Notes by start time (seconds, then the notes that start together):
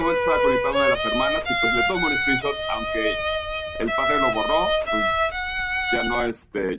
0.00 B4
0.72 C#5
0.94 D#5
1.45 F5
1.94 F#5
2.41 D#5
3.87 E5
4.34 D#5
4.86 E5
5.31 F#5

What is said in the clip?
momento estaba conectada una de las hermanas y pues le tomo un screenshot, aunque el padre lo borró, pues ya no, este,